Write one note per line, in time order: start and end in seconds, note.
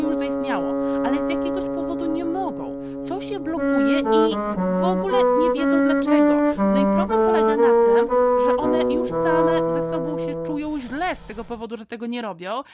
0.00 3.53 C#3
3.55 4.03 C#4
4.03 4.28 A3
4.30 4.55 G#3
4.55 5.05 F#3
5.08 5.55 B3
5.55 6.04 C#4
6.04 6.55 D4
6.56 7.07 G3
7.07 7.56 A3
7.56 8.06 A#3
8.08 8.58 B3
8.59 9.08 B2
9.08 10.60 E3